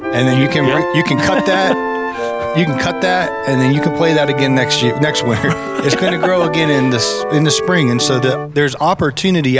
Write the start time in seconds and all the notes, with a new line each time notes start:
0.00 E4 G4 C5 G5
0.51 F4 A5
1.08 D4 D5 A#5
1.59 C4 A4 A5
2.13 A#3 D5 G5
2.67 C4 E4 C5
2.91 A#4
3.21 C#4 A4 A5
3.73 D4 F#5
4.27 D3
4.77 A3 E5
5.07 B4
5.33 C#4 A4
5.63 G4
5.84 A#3 F#4 F#5
6.37 B3 D4 D5
6.67 A3
6.91 G#3 E4 B4
7.17 F#4
7.43 A3 G4 A4 C#5
7.96 D3 F#4 D5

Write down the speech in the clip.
and then you can Yeah. you can cut that, you can cut that, and then you can play that again next year, next winter. It's going to grow again in this in the spring, and so the, there's opportunity